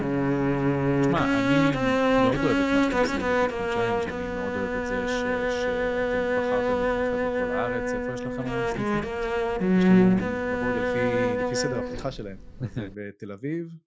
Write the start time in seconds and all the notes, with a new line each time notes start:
0.00 C#3
1.18 C#4
1.73 C4
2.35 C#4
2.92 B3
3.06 C#4
3.20 B3
3.49 A#3
4.09 B3
8.46 A#3
8.76 G#3
9.03 A#3
9.60 F#3
10.20 B3